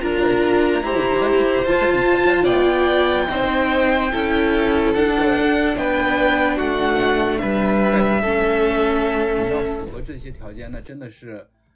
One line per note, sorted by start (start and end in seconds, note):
0.00 0.82 D4
0.00 0.82 F4
0.00 0.82 A#4
0.00 1.64 A#5
0.82 1.64 E4
0.82 1.66 G4
0.82 2.43 C5
1.64 2.44 F4
1.64 3.28 F4
1.64 2.45 A5
2.43 3.27 B3
2.43 3.25 D5
2.43 4.92 G5
3.28 4.11 C4
3.28 4.10 D#4
3.28 4.12 C5
4.12 4.95 C#4
4.12 4.94 E4
4.12 5.76 A4
4.94 8.23 D4
4.94 5.76 D4
4.94 5.76 F#5
5.76 6.58 B3
5.76 6.56 B4
5.76 6.58 G5
6.56 7.42 A3
6.56 7.38 F#4
6.56 7.38 F#5
7.38 8.22 G3
7.38 8.21 B4
7.38 9.84 E5
8.21 9.86 A3
8.21 9.88 C#4
8.21 9.85 A4